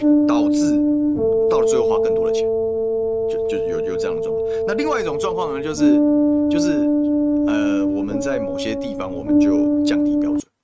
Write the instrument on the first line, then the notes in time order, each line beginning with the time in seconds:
tuba
0.00 D4
1.16 A3
5.77 D4
8.10 C#4
9.26 D4